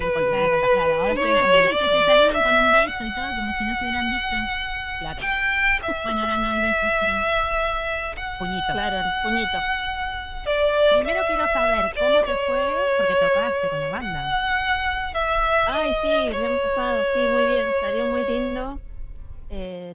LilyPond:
\new Staff \with { instrumentName = "violin" } { \time 4/4 \tempo 4 = 103 b'2 cis''4 d''4 | e''4 fis''2.~ | fis''4 g''4 e''2~ | e''2 fis''2~ |
fis''2 d''4 e''4~ | e''8 d''8 cis''2. | fis''2 e''4 dis''4 | cis''1 | }